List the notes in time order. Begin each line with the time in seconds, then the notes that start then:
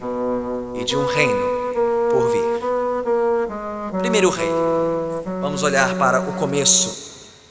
0.00 B2
0.89 B3
1.74 A#3
2.59 B3
3.04 A#3
3.48 G#3
3.91 F#3
4.35 E3
5.24 F#3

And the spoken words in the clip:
e de um reino por vir. Primeiro rei. Vamos olhar para o começo